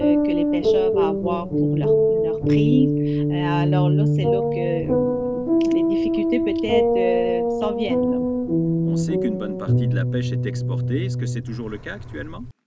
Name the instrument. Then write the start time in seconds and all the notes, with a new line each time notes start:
tuba
0.00 D4
0.63 A3
0.93 G3
1.22 F#3
1.50 D3
1.81 A3
2.42 D3
4.23 A#3
4.88 B3
5.46 E4
6.68 A#3
7.88 B3
8.47 E3
9.09 F#3
9.67 B2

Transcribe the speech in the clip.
que les pêcheurs vont avoir pour leur, leur prise. alors là, c'est là que les difficultés peut-être s'en viennent. On sait qu'une bonne partie de la pêche est exportée. Est-ce que c'est toujours le cas actuellement?